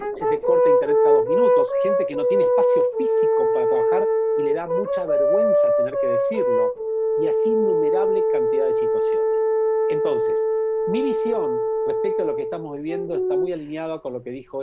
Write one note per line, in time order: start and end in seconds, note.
0.00 0.18 G#4
0.20 0.41 A4
0.43 0.85 B4
0.85 1.26 A4
1.26 1.67 B4
1.67 2.10 C#5
2.12 2.93 B4
2.93 4.62 A4
4.66 4.84 B4
4.84 5.05 C#5
5.07 5.91 D5
5.91 6.33 C#5
6.33 6.76 B4
6.76 12.87 A4
12.87 13.09 G4
13.11 13.53 F#4